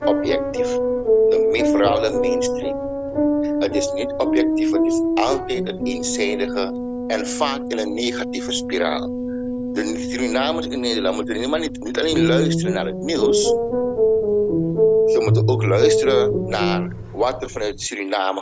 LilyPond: \new Staff \with { instrumentName = "tuba" } { \time 4/4 \tempo 4 = 114 d'8 cis'8 b4 a4 d'8 cis'8 | b4 cis'4 d'4 cis'4 | dis'4 e'4 fis'8 fis8 b4~ | b1~ |
b1~ | b2. e4 | fis4 gis8 ais8 b8 a8 gis8 e8 | a4 a,4 a8 gis8 fis8 f8 | }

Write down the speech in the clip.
objectief de, vooral de mainstream. Het is niet objectief, het is altijd het eenzijdige en vaak in een negatieve spiraal. De Surinamers in Nederland moeten niet, niet alleen luisteren naar het nieuws, ze moeten ook luisteren naar wat er vanuit Suriname